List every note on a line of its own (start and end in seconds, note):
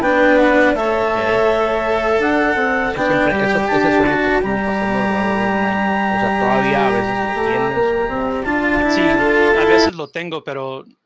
0.00 0.73 B3
0.00 0.75 D4
0.00 0.74 B4
0.00 0.37 G5
0.37 0.74 F#5
0.74 2.19 A3
0.74 2.95 A4
0.74 2.23 C#5
0.74 2.21 E5
2.19 2.55 D4
2.19 9.17 D5
2.19 2.94 F#5
2.55 2.92 C4
2.95 3.30 B3
2.95 3.30 D4
2.95 3.67 G5
3.30 3.67 G3
3.30 4.04 G4
3.67 4.43 D4
3.67 4.40 A5
4.06 4.41 F#4
4.41 7.34 G3
4.41 8.44 G4
4.41 8.43 A#5
7.34 7.70 A3
7.73 8.08 A#3
8.08 8.44 C4
8.43 9.54 D4
8.43 8.82 F4
8.43 9.89 A5
8.82 9.17 E4
9.17 9.54 F4
9.17 9.89 A4
9.54 9.89 E4
9.54 9.89 F4